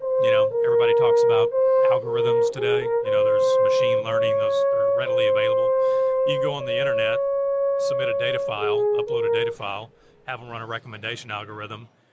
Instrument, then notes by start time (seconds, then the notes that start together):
horn
0.00 C5
0.50 A#4
1.51 C5
2.03 A#4
2.56 G#4
2.81 A#4
3.04 C5
4.04 C#5
5.04 C5
6.58 C#5
8.57 G#4
9.06 A#4